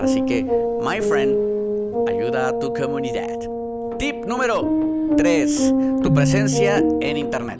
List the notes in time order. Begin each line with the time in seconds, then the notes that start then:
0.00 C4
0.47 A#3
0.98 G#3
1.92 A#3
4.61 D#4
5.08 D4
5.57 C4
6.52 A#3